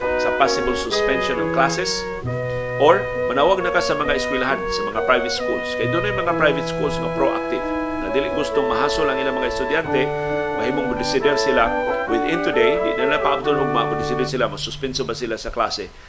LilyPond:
<<
  \new Staff \with { instrumentName = "trumpet" } { \time 4/4 \tempo 4 = 134 b'4 cis''4 dis''4 cis''4~ | cis''4 dis''2. | cis''4 dis''4 cis''4 fis''4 | dis''2 gis''2~ |
gis''2. a''4~ | a''2 fis''2~ | fis''8 g''8 a''4 g''4 fis''4 | e''2 d''2 | }
  \new Staff \with { instrumentName = "horn" } { \time 4/4 fis'2 b'2 | ais'4 b'2. | cis''4 b'4 ais'4 cis''4 | b'1~ |
b'2 cis''2~ | cis''2 a'2 | b'4 cis''4 b'4 a'8 d''8~ | d''4 cis''4 a'2 | }
  \new Staff \with { instrumentName = "trombone" } { \time 4/4 dis'4 cis'4 gis'2 | fis'1~ | fis'1~ | fis'2 e'2~ |
e'1~ | e'2 d'2~ | d'4 e'4 d'8 e'8 fis'8 g'8 | a'8 e'8 a'8 g'8 fis'2 | }
  \new Staff \with { instrumentName = "tuba" } { \time 4/4 b4 ais4 gis8 fis8 e4 | fis4 b,2 b4 | ais4 b4 fis4 ais4 | b4 b,4 e2 |
e'4 dis'4 cis'8 b8 a4~ | a2 d4 d'8 cis'8 | b4 a4 b8 cis'8 d'4 | a2 d2 | }
>>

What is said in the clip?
sa possible suspension of classes or manawag na ka sa mga eskwelahan, sa mga private schools. Kay doon mga private schools nga proactive, na dili gustong mahasol ang ilang mga estudyante, mahimong mo sila within today, di nila paabdon ugma, mo sila, masuspenso ba sila sa klase